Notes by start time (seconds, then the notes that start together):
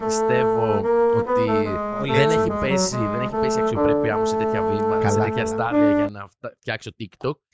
0.00 A3
0.82 A#3
1.26 B3
1.46 A3
1.63 G#3
2.07 A3
2.48 G#3
2.68 F#3
2.91 G#3
3.31 A3
3.74 D3
4.10 A3
5.70 D4